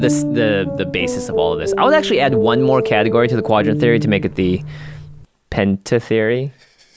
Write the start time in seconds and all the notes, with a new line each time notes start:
0.00 D4
0.63 C#4
0.99 B3
1.30 A3
1.62 G3
2.28 A3
3.57 D3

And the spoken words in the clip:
this the the basis of all of this. I would actually add one more category to the quadrant theory to make it the penta theory.